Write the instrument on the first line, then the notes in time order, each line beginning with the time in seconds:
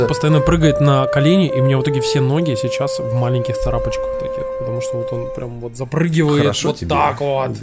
horn
0.00 B4
0.28 C5
0.60 D5
1.47 C5
1.73 A4
2.35 C5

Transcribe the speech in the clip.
кот постоянно прыгает на колени, и у меня в итоге все ноги сейчас в маленьких царапочках таких, потому что вот он прям вот запрыгивает Хорошо вот тебе, так вот.